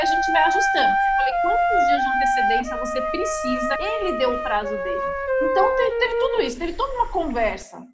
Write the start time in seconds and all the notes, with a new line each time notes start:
0.00 G5
1.31 F5
1.96 G5
2.63 D#5
4.62 C#5
5.27 C5
5.89 A#4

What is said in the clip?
a gente vai ajustando. Eu falei: quantos dias de antecedência você precisa? Ele deu o prazo dele. Então teve, teve tudo isso, teve toda uma conversa.